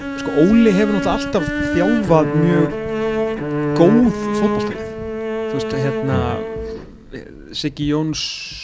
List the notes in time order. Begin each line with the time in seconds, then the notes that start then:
0.00 C#4
1.36 D4
2.05 D3
2.70 A3
3.39 D3
4.03 G#3
4.73 A3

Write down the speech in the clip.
sko Óli hefur náttúrulega alltaf þjálfað mjög góð fótboltalið. Þú veist hérna Siggi Jóns